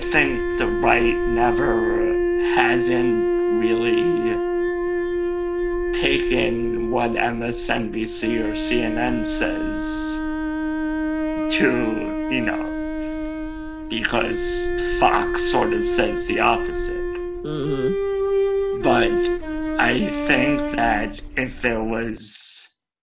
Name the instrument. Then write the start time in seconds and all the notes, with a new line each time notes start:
viola
0.00 F4
8.20 D#4
14.11 F4
17.63 G4
18.81 F4
19.40 D#4
19.97 D4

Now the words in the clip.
think the right never hasn't really taken what MSNBC or CNN says to, you know, because Fox sort of says the opposite. Mm-hmm. But I think that if there was